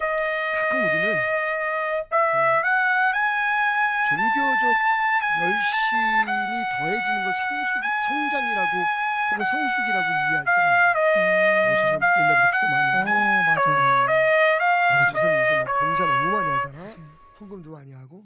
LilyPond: \new Staff \with { instrumentName = "trumpet" } { \time 4/4 \tempo 4 = 115 dis''1 | e''4 fis''4 gis''2 | a''2 gis''4 a''4 | fis''2. gis''4~ |
gis''2 fis''2 | f''4 dis''2 f''4 | fis''4 gis''4 cis''4 dis''4 | f''4 dis''4 cis''2 | }